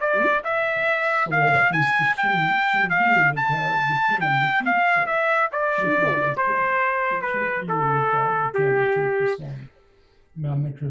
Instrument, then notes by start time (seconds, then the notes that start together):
trumpet
0.00 D5
0.44 E5
1.30 F5
1.72 G#5
2.16 G5
2.89 F5
3.36 A5
4.20 G5
4.65 F5
5.06 E5
5.52 D5
6.36 C5
7.21 B4
7.68 A4
8.54 G4